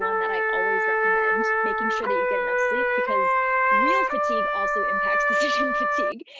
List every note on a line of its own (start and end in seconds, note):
0.00 2.03 A4
2.05 3.07 B4
3.07 4.09 C5
4.09 6.12 D5